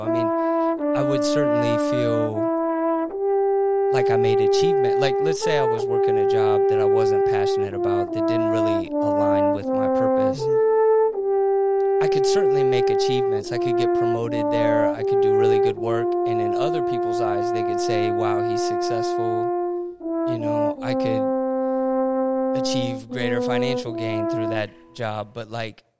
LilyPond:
\new Staff \with { instrumentName = "horn" } { \time 4/4 \tempo 4 = 78 e'4 d'2 e'4 | g'2. a'8 g'8~ | g'2 f'8 e'4 d'8~ | d'8 c'4 a'4 g'4.~ |
g'4. f'4 d'4 g'8~ | g'8 f'2.~ f'8~ | f'2 e'8 d'8 c'4~ | c'2 b4 e'4 | }